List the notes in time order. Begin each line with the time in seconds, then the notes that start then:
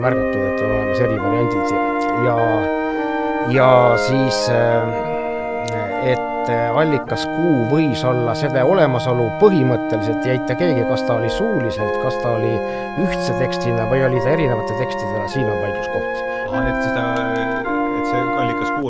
0.00 C4 G4 C5 D#5
1.16 D4 F4 A#4 F5
2.35 D#4 G5
2.95 D4
3.53 G#3 D#4 C5 F5
4.11 G5
4.41 G#5
4.70 A#3 A#4 F5
5.89 D4
7.06 D#3 D#4 G5
9.42 D#4
10.00 D4
10.59 C4 C5
11.17 A#3
11.75 G#3 F4 G#5
12.37 G3
12.93 F3 C#5
14.13 G3 A#5
15.30 G#3 C5 G#5
15.91 A#3
16.50 C4 E4 G5
17.07 A#4
17.64 D4 F4 F5